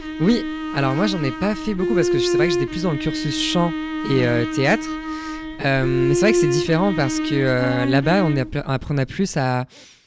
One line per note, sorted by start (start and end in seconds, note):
0.00 1.78 D#4
1.78 2.67 F4
2.67 5.78 D#4
5.81 6.66 F4
6.66 7.55 D#4
7.57 8.01 C#4
8.03 8.47 D#4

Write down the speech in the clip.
Oui, alors moi, j'en ai pas fait beaucoup parce que c'est vrai que j'étais plus dans le cursus chant et euh, théâtre. Euh, mais c'est vrai que c'est différent parce que euh, là-bas, on app- apprenait plus à